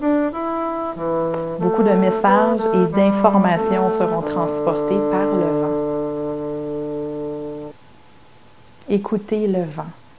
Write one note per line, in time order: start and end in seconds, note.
0.00 0.32 D4
0.32 0.96 E4
0.96 1.59 E3
1.59 2.23 A3
2.23 2.56 B3
2.56 2.89 A3
2.91 3.53 G3
3.53 4.18 A3
4.19 7.72 D3